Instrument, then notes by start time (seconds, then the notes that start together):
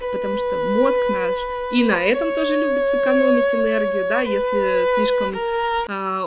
violin
0.00 B4
2.13 C#5
4.25 B4
5.33 A#4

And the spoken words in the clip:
потому что мозг наш и на этом тоже любит сэкономить энергию, да, если слишком а,